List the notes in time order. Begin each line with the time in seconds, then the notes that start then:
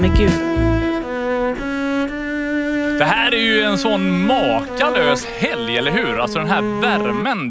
0.00 E4
1.02 B3
1.58 C#4
2.08 D4
3.13 C#4
4.67 B3
5.19 A#3
6.21 G#3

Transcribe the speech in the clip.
med Gud. Det här är ju en sån makalös helg, eller hur? Alltså den här värmen.